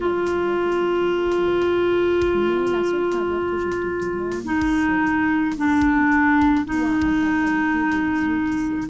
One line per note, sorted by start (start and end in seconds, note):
0.00 4.42 F4
4.44 5.56 D#4
5.56 6.65 D4
6.65 8.87 D#4